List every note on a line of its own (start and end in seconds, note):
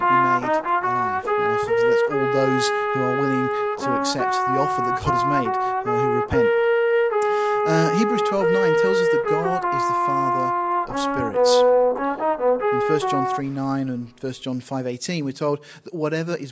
0.00 0.41 F4
0.42 0.63 D#4
0.64 0.82 F4
0.82 1.24 F#4
1.26 1.67 G#4
1.67 2.09 A#4
2.10 3.78 G#4
3.80 4.18 C#4
4.18 5.02 F#4
5.05 5.44 F4
5.44 5.85 F#4
5.85 6.27 G#4
6.32 7.10 A#4
7.10 8.36 G#4
8.40 9.24 A#4
9.24 9.43 G#4
9.43 9.63 F#4
9.63 10.88 F4
10.91 11.32 C#4
11.32 11.95 B3
11.97 12.18 C#4
12.19 12.38 D#4
12.38 12.59 B3
12.60 13.01 G#4
13.01 13.43 F#4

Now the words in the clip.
be made alive. Now, obviously, that's all those who are willing to accept the offer that God has made, uh, who repent. Uh, Hebrews 12:9 tells us that God is the Father of spirits. In 1 John 3 9 and 1 John five eighteen, we're told that whatever is